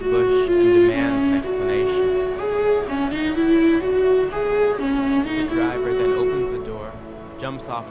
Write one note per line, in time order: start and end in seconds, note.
0.00 0.48 F#4
0.48 0.93 F4
0.93 1.41 C#4
1.44 2.38 F#4
2.38 2.86 G#4
2.88 3.11 C#4
3.11 3.35 D#4
3.35 3.81 E4
3.81 4.29 F#4
4.31 4.79 G#4
4.79 5.25 C#4
5.25 5.49 D#4
5.49 5.72 E4
5.72 6.68 F#4